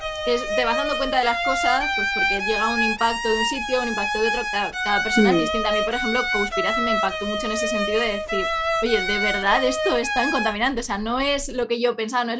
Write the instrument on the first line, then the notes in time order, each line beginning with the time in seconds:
violin
0.00 D#5
1.22 F5
1.80 G5
2.39 G#5
2.98 A#5
3.54 G#5
4.72 F#5
5.31 D#5
5.91 F#5
6.51 E5
7.08 D#5
8.28 E5
8.85 F#5
9.46 D#5
10.02 G#5